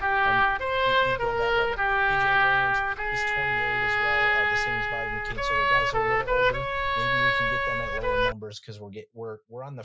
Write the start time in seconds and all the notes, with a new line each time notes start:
0.00 G4
0.59 C5
1.19 A#4
1.76 G4
2.97 G#4
5.37 C#5
5.93 A4
6.26 B4
6.52 C#5
8.02 B4